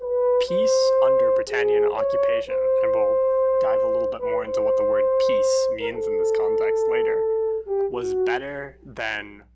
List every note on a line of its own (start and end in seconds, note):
0.00 0.47 B4
0.47 1.46 C5
1.47 1.93 G#4
1.93 2.43 C#5
2.47 4.19 C5
4.19 4.44 B4
4.44 5.79 C5
5.79 5.92 A#4
5.94 7.66 A4
7.66 7.91 G4
7.93 8.43 F#4